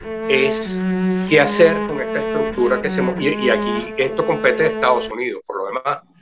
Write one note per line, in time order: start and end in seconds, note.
0.03 0.65 A3
0.65 1.28 F#3
1.28 1.89 G#3
1.89 2.53 A3
2.54 2.84 G#3
2.84 3.16 F#3
3.19 3.83 G#3
3.83 5.10 A3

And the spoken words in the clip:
es qué hacer con esta estructura que se... Y, y aquí esto compete de Estados Unidos, por lo demás,